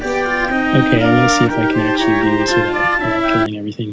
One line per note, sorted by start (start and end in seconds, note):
0.00 0.49 B3
0.00 0.25 G4
0.00 0.50 D5
0.00 0.99 G5
0.25 0.49 F4
0.49 0.99 C4
0.49 0.98 D#4
0.49 0.99 D#5
0.98 1.50 D4
0.98 1.48 A#4
0.98 1.48 D5
0.98 1.47 F5
1.47 1.98 D#4
1.47 2.48 G4
1.47 1.73 A#4
1.47 1.72 G5
1.73 1.98 C5
1.73 1.97 A5
1.97 2.47 E4
1.97 2.24 C#5
1.97 2.46 A#5
2.24 2.72 C5
2.46 2.98 F4
2.46 3.00 F4
2.46 3.20 A5
2.72 2.97 D5
2.98 3.46 C#4
2.98 3.46 E4
2.98 3.46 E5
3.22 3.46 G5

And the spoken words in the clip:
okay, I'm going to see if I can actually do this without without killing everything